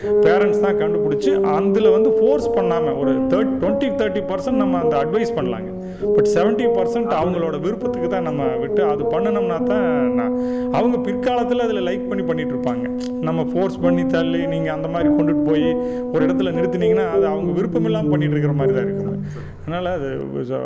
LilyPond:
\new Staff \with { instrumentName = "tuba" } { \time 4/4 \tempo 4 = 100 gis2 g4 a4 | ais4 c'4 cis'4. c'8 | ais4 fis4 gis4 ais4 | fis4 b4 ais8 gis8 ais4 |
b1~ | b2. c'4 | cis'4 d'4 b4 c'8 b8 | a8 g8 f8 e8 d4 g4 | }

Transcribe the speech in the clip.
பேரண்ட்ஸ் தான் கண்டுபிடிச்சி அதில் வந்து ஃபோர்ஸ் பண்ணாமல் ஒரு தேர்ட் டுவெண்ட்டி தேர்ட்டி பர்சன்ட் நம்ம அந்த அட்வைஸ் பண்ணலாங்க. பட் செவன்ட்டி பர்சன்ட் அவங்களோட விருப்பத்துக்கு தான் நம்ம விட்டு அது பண்ணினோம்னா தான் நான் அவங்க பிற்காலத்தில் அதில் லைக் பண்ணி பண்ணிட்டு இருப்பாங்க நம்ம ஃபோர்ஸ் பண்ணி தள்ளி நீங்கள் அந்த மாதிரி கொண்டுட்டு போய் ஒரு இடத்துல நிறுத்துனீங்கன்னா அது அவங்க விருப்பம் இல்லாமல் பண்ணிட்டு இருக்கிற மாதிரி தான் இருக்குங்க. அதனால் அது